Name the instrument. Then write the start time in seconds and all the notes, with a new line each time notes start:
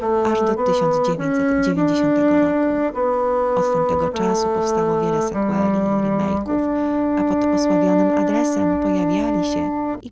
bassoon
0.00 A3
0.56 B3
1.18 C#4
1.75 D4
2.94 B3
4.12 A3
5.33 G3
6.44 D4